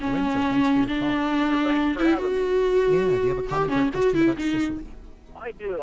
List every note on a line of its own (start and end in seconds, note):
0.00 0.87 C#4
0.87 1.96 D4
1.98 2.17 E4
2.17 3.47 F#4
3.49 3.68 G4
3.68 3.90 C#4
3.93 4.14 F#4
4.14 4.36 E4
4.37 4.80 D#4